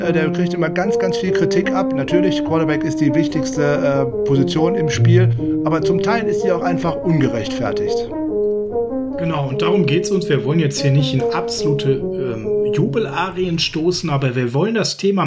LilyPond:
\new Staff \with { instrumentName = "tuba" } { \time 4/4 \tempo 4 = 145 f2 ais4 g4 | c'4 d'4 dis'4. d'8 | c'8 b8 c'8 ais8 gis8 f8 ais4 | ais,4 dis4 g4 gis8 ais8 |
c'8 cis'8 dis'8 cis'8 c'8 gis8 ais8 dis'8 | gis4 ais8 c'8 cis'4 gis4~ | gis2 cis'8 c'8 ais4 | gis4 fis4 gis4 cis4 | }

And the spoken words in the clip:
Äh, der kriegt immer ganz, ganz viel Kritik ab. Natürlich, Quarterback ist die wichtigste äh, Position im Spiel, aber zum Teil ist sie auch einfach ungerechtfertigt. Genau, und darum geht's uns. Wir wollen jetzt hier nicht in absolute ähm, Jubelarien stoßen, aber wir wollen das Thema